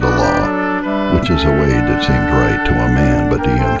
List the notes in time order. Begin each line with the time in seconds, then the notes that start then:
0.00 B3 D4 F#4 D5
0.21 G4
0.41 F#3 A4
0.82 G3 B4 E5
1.27 A3 C#4 A4
1.66 D3 D4 F#5
2.94 D4
3.37 A#3 A#4 G5
3.57 A3 C5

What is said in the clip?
the law, which is a way that seemed right to a man, but the end